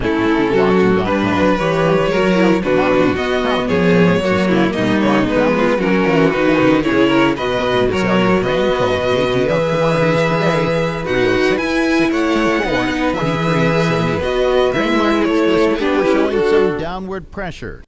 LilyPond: <<
  \new Staff \with { instrumentName = "violin" } { \time 4/4 \tempo 4 = 114 a'2 b'4 cis''4~ | cis''4 b'4 dis''4 cis''4~ | cis''4 dis''8 cis''8 b'4 ais'4 | b'4 cis''4 dis''4 cis''4 |
dis''2 e''2~ | e''4 fis''4 gis''4 fis''4~ | fis''4 e''2 dis''4 | e''4 cis''4 b'4 a'4 | }
  \new Staff \with { instrumentName = "violin" } { \time 4/4 e'4 fis'4 b'2 | ais'4 fis'2 gis'4 | fis'8 e'8 dis'4. f'8 fis'4~ | fis'4 gis'8 ais'8 b'4 ais'4 |
b'1~ | b'2. cis''4 | b'1~ | b'4 a'4 g'4 fis'4 | }
  \new Staff \with { instrumentName = "viola" } { \time 4/4 cis'2 d'4 g'4 | fis'8 e'8 d'4 b2 | ais2 b4 cis'4 | dis'4 e'4 fis'2~ |
fis'2 gis'2~ | gis'4 fis'4 e'2 | dis'4 gis'2 fis'4 | e'2 d'8 e'8 fis'4 | }
  \new Staff \with { instrumentName = "cello" } { \time 4/4 a4 fis4 g8 fis8 e4 | fis4 b,4 b4 f4 | fis4 g4 gis4 fis8 e8 | dis4 cis4 b,4 fis4 |
b4 b,4 e2~ | e4 dis'4 e'4 a4 | b4 e2 b4 | gis4 a4 b8 cis'8 d'4 | }
>>